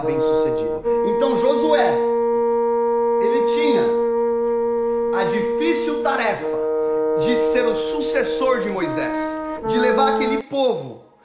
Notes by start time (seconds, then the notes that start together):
0.00 D#3
0.83 A#3
6.38 D#3
8.80 D#4
9.62 A3